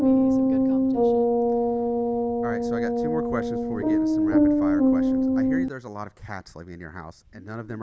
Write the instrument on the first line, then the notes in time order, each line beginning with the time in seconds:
tuba
0.00 C4
0.94 A#3
3.82 D#4
4.31 D4
4.78 C4